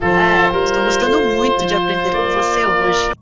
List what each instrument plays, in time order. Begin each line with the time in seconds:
0.00 tuba F3, horn F4, oboe A4 C5
0.52 tuba G3, oboe A#4
1.04 tuba A3, oboe C5
1.57 tuba F3
2.12 tuba A#3, oboe D5
2.61 oboe A#4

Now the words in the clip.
Né? Estou gostando muito de aprender com você hoje.